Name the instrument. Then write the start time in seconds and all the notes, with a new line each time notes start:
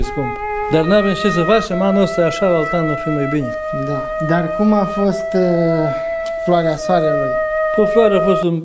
flute
0.02 G#4
0.82 D#5
1.69 E5
3.38 D#5
5.09 E5
6.76 D#5